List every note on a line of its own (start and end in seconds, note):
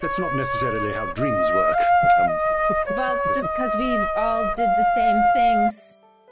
0.01 1.15 C#5
1.17 1.73 D#5
1.73 2.27 F5
2.27 2.84 D#5
2.85 3.41 C#5
3.41 4.56 D#5
4.56 5.70 F5